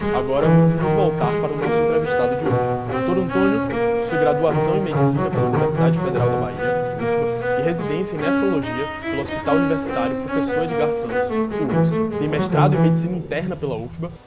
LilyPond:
\new Staff \with { instrumentName = "double bass" } { \time 4/4 \tempo 4 = 146 gis4 e4 dis4 gis4 | ais4 b4 b,4 c'4 | cis'4 ais4 b4 dis4 | cis8 fis8 b,8 dis8 e8 fis8 b,4 |
b4 ais4 b4 gis4 | cis'4 dis'4 e'8 dis'8 cis'4 | c'4 cis'8 b8 ais4 b8 a8 | gis8 e8 a8 gis8 fis8 d8 e4 | }